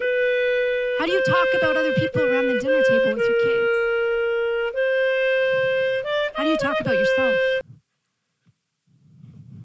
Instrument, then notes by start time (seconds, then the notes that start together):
clarinet
0.00 B4
1.07 C5
2.13 B4
2.64 C5
3.16 A#4
4.73 C5
6.04 D5
6.33 D#5
6.59 C#5
6.69 D#5
6.84 C5